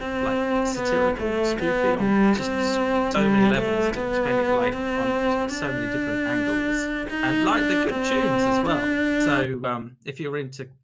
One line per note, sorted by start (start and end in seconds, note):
0.00 0.75 C4
0.75 1.14 B3
1.18 1.58 A3
1.59 1.98 B3
1.98 2.37 G3
2.38 3.15 C4
3.15 3.54 G3
3.55 3.94 A3
3.94 4.73 B3
4.73 5.49 C4
5.49 7.07 D4
7.09 7.49 D#4
7.49 7.88 D4
7.89 8.66 C4
8.66 9.44 D4